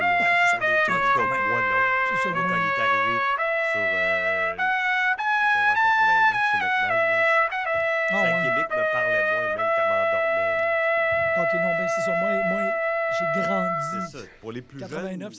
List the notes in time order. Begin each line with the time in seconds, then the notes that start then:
0.00 F5
0.60 D#5
0.88 C#5
1.18 C5
2.34 C#5
3.37 E5
4.57 F#5
5.17 G#5
5.75 A5
6.33 G#5
6.60 F#5
6.89 E5
7.51 F#5
7.65 E5
8.70 D#5
9.57 E5